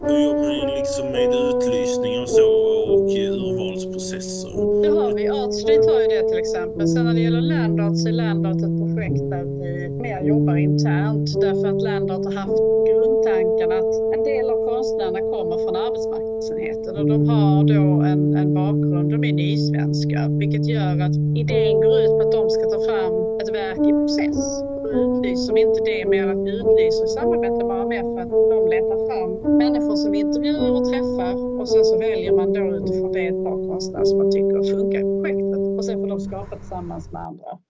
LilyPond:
\new Staff \with { instrumentName = "tuba" } { \time 4/4 \tempo 4 = 53 d'8 cis'8 b4 a8 g8 fis4 | gis4 a4 e2 | cis4 d4 g4 a4~ | a2. d4~ |
d2. a4~ | a4 d'8 cis'8 b8 a8 g8 a8 | ais4 a4 d'4 b4 | a8 g8 fis4 g2 | }